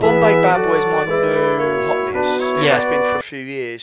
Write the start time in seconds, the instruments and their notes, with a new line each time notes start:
0.00 tuba E3, trombone B3, horn G#4, trumpet E5
0.53 tuba F#3, trombone F#4, horn A4, trumpet D5
1.06 tuba G#3, trombone E4, horn B4
1.57 tuba A#3, horn F#4, trumpet C#5
2.13 tuba B3, trombone D4, trumpet B4
2.39 trombone E4, trumpet C#5
2.67 trombone F#4, horn B4, trumpet D5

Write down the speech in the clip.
Bombay Bad Boy is my new hotness. Yeah. It Yeah. has been for a few years.